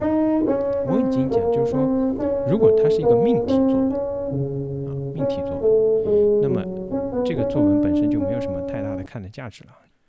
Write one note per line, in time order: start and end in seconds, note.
0.00 0.43 D#4
0.46 0.86 C#4
0.86 1.29 C4
1.30 1.71 A#3
1.71 2.15 C4
2.18 2.58 C#4
2.58 3.01 A3
3.02 3.45 A#3
3.47 3.90 C4
3.90 4.31 C#4
4.31 5.17 C#3
5.18 5.61 C#4
5.61 6.04 A3
6.05 6.47 G#3
6.47 6.90 F#3
6.90 7.12 C#4
7.12 7.33 B3
7.36 7.54 C#4
7.54 8.18 D4
8.18 9.04 C#4